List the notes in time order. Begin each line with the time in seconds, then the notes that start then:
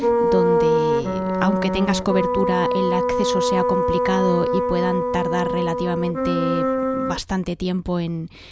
0.00 A#3
1.03 F#3
2.06 B3
6.13 C4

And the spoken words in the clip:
donde aunque tengas cobertura el acceso sea complicado y puedan tardar relativamente bastante tiempo en,